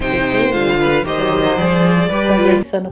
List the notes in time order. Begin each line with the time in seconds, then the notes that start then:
0.00 C3 D#4 C5 G5
0.52 D3 F4 F5
0.79 B4
1.04 D#3 G4 C5 D#5
1.57 F3 G#4 D5
2.08 G3 G4 B4
2.36 F4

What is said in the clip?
TV, o outro com o celular conversando